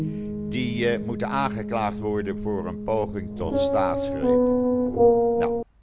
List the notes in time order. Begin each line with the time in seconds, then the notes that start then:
0.00 G#3
3.51 C#4
4.21 B3
4.96 A#3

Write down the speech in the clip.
die moeten aangeklaagd worden voor een poging tot staatsgreep. Nou,